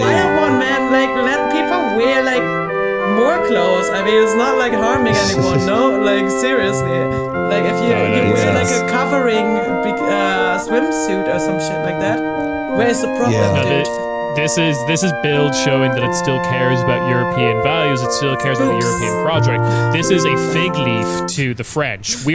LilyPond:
<<
  \new Staff \with { instrumentName = "trumpet" } { \time 4/4 \tempo 4 = 90 b'4 e''4 g''4 e''4 | d''4 e''4 c''4 d''4 | e''2. f''4~ | f''1 |
g''2.~ g''8 gis''8 | ais''2~ ais''8 g''4. | a''2 f''4 d''4 | c''4 ais'4 c''4 a'4 | }
  \new Staff \with { instrumentName = "horn" } { \time 4/4 g'2.~ g'8 c''8 | b'2 a'4 g'4~ | g'2. a'4~ | a'2 ais'2~ |
ais'2. c''4 | d''2. c''4~ | c''2.~ c''8 ais'8~ | ais'8 a'8 f'4 g'4 f'4 | }
  \new Staff \with { instrumentName = "trombone" } { \time 4/4 d'4 c'4 d'4 c'8 g'8~ | g'8 f'8 e'2 d'4 | c'1~ | c'2 d'8 dis'8 f'8 d'8 |
dis'1 | f'2. e'4 | f'1~ | f'8 dis'8 d'4 c'2 | }
  \new Staff \with { instrumentName = "tuba" } { \time 4/4 g4 c'4 b4 c'8 e8 | g4 gis4 a4 b4 | c'2 c4 f4~ | f2 ais8 c'8 d'8 ais8 |
dis'4 dis4 dis'8 d'8 c'4 | ais2. c'4 | f2 a4 ais4 | f4 ais,4 e4 f4 | }
>>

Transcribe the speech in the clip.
wild one, man. Like, let people wear like more clothes. I mean, it's not like harming anyone. no, like seriously. Like if you No, no, you wear yes. like a covering big, uh, swimsuit or some shit like that, where's the problem, Yeah. no, dude? thi- this is this is Bild showing that it still cares about European values. It still cares about the European project. This is a fig leaf to the French. We